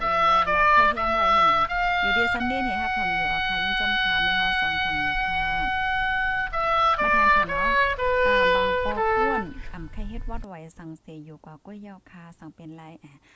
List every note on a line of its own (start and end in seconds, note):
0.00 0.45 E5
0.45 0.94 D5
0.96 1.68 E5
1.68 2.39 F5
2.39 6.50 F#5
6.52 6.97 E5
6.97 7.45 D5
7.47 7.96 C#5
7.98 8.94 B4
8.96 9.44 A4